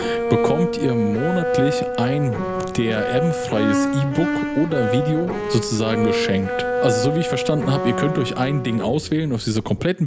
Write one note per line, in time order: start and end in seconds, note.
0.00 1.16 A#3
1.16 2.34 B3
2.35 2.93 F#3
2.93 3.51 B3
3.52 4.11 C#4
4.11 4.70 D4
4.70 5.28 B3
5.30 5.89 G#3
5.89 6.43 A#3
6.43 7.61 B3
7.63 8.80 F#3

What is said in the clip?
bekommt ihr monatlich ein DRM-freies E-Book oder Video sozusagen geschenkt. Also so wie ich verstanden habe, ihr könnt euch ein Ding auswählen aus dieser kompletten